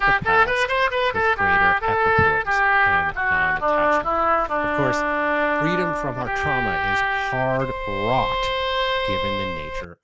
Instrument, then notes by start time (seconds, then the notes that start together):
oboe
0.00 G4
0.24 A4
0.46 B4
0.68 C5
0.91 B4
1.13 A4
1.37 G4
1.81 A4
2.45 G4
3.15 F#4
3.60 D4
4.03 E4
4.48 D4
6.25 G4
7.60 C5